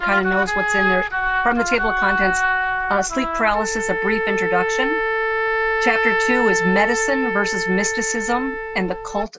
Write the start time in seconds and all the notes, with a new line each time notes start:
0.00 F4
0.23 F#4
0.45 G#4
1.10 F#4
1.56 F4
1.77 F#4
3.09 E4
3.53 A4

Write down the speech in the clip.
kind of knows what's in there. From the table of contents, uh, sleep paralysis, a brief introduction. Chapter two is medicine versus mysticism and the cult